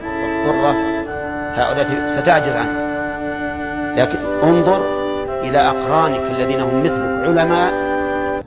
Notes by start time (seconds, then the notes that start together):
0.00 C#3 E4 A4 A5
1.04 D3 D4 F#5
4.21 B3 G4 D5
5.26 C4 E5
6.86 F5
7.35 B3 D4 G5